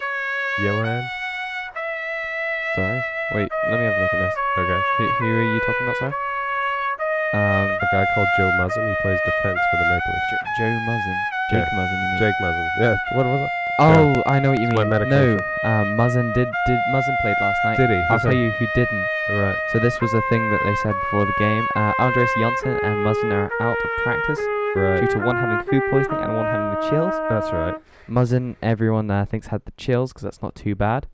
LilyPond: \new Staff \with { instrumentName = "trumpet" } { \time 4/4 \tempo 4 = 69 cis''4 fis''4 e''2 | dis''4 cis''4 b'4 cis''4 | dis''4 f''4 dis''4 f''8 fis''8 | gis''4 fis''2 f''4~ |
f''4 dis''2 f''4~ | f''4 dis''2 c''4 | cis''4 c''4 gis'4 ais'4 | gis'8 g'8 f'8 g'8 dis'2 | }